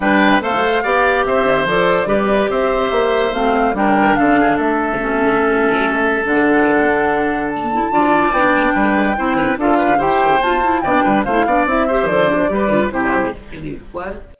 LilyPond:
<<
  \new Staff \with { instrumentName = "flute" } { \time 4/4 \tempo 4 = 144 g''4 f''2 e''4 | d''2 e''2 | f''4 g''4 f''4 e''4~ | e''2. fis''4~ |
fis''2 a''2 | g''2. f''4 | g''4 a''4 g''4 f''4 | e''4 d''2 c''4 | }
  \new Staff \with { instrumentName = "oboe" } { \time 4/4 b'4 c''4 d''4 c''4~ | c''4 b'4 c''2~ | c''4 ais'4 a'8 gis'8 a'4~ | a'1~ |
a'2. d''4~ | d''4 b'4 c''8 b'8 a'8 b'8 | c''2 d''8 b'8 c''8 d''8~ | d''8 c''4. b'4 g'4 | }
  \new Staff \with { instrumentName = "clarinet" } { \time 4/4 d'4 a'4 g'2 | a'4 g'2. | c'4 d'2. | cis'2. d'4~ |
d'2~ d'8 e'8 f'4 | d'2 e'4 f'4 | g'4 f'8 e'8 d'4 e'8 d'8 | e'8 g'8 a'8 d'8 g'8 f'8 e'4 | }
  \new Staff \with { instrumentName = "bassoon" } { \time 4/4 g4 a4 b4 c'4 | f4 g4 c'4 ais4 | a4 g4 d4 a4~ | a2. d4~ |
d2. d'4 | b4 g4 c'4 d'4 | e'4 f'4 b8 g8 a8 b8 | c'4 f4 g4 c4 | }
>>